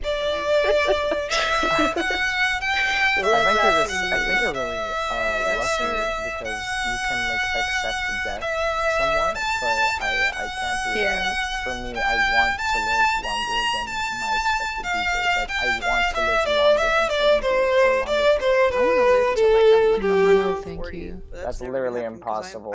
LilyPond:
\new Staff \with { instrumentName = "violin" } { \time 4/4 \tempo 4 = 93 d''2 e''4 fis''4 | g''4 e''4 fis''4 e''4~ | e''2 fis''2~ | fis''4 e''4. a''4 g''8 |
fis''2~ fis''8 g''4 a''8~ | a''8 ais''4 a''4. f''4 | g''8 f''8 e''8 d''8 e''8 d''8 c''4 | d''8 c''8 b'4 a'4 g'4 | }